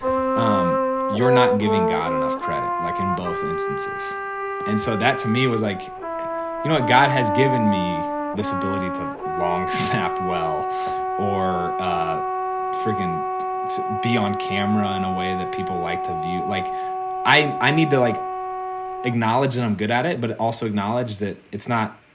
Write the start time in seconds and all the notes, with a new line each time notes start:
0.01 C4
1.19 B3
1.63 A3
2.02 C4
2.40 F4
3.24 G4
5.63 F#4
6.01 E4
6.77 D4
8.38 C#4
9.19 F#4